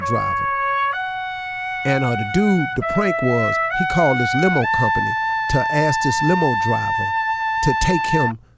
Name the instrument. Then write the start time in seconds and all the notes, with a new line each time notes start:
trumpet
0.00 C#5
0.92 F#5
2.81 E5
3.70 F#5
4.62 A5